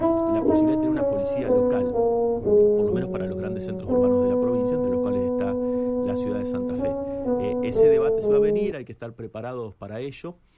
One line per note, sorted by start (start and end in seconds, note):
0.00 0.44 E4
0.48 0.96 D#4
0.96 1.44 C#4
1.46 1.94 B3
1.94 2.42 A#3
2.45 2.90 G#3
2.90 3.87 F#3
3.88 6.78 B3
6.78 7.25 C#4
7.25 7.73 B3
7.74 8.22 A3
8.22 8.70 G#3